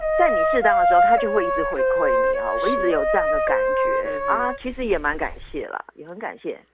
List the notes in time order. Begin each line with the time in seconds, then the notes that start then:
0.00 D#5
0.60 F5
1.17 C#5
1.77 C5
2.33 C#5
2.90 D#5
3.47 C5
4.03 C#5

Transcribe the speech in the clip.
在你适当的时候，他就会一直回馈你啊。我一直有这样的感觉啊，其实也蛮感谢啦，也很感谢。